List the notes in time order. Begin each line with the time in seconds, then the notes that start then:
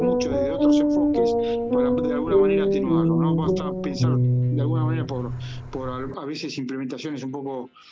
0.00 B3
0.30 C#4
0.58 D4
1.14 A#3
1.70 B3
2.30 G3
2.86 E3
3.45 F#3
3.99 B2